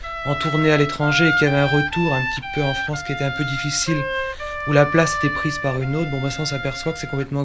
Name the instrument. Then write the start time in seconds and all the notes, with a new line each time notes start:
oboe
0.02 E5
0.99 F5
1.45 G5
1.91 A5
2.42 G5
2.92 F5
3.86 C5
4.38 D5
5.80 F5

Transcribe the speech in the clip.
en tournée à l'étranger et qu'il y avait un retour un petit peu en France qui était un peu difficile, où la place était prise par une autre, bon, ça on s'aperçoit que c'est complètement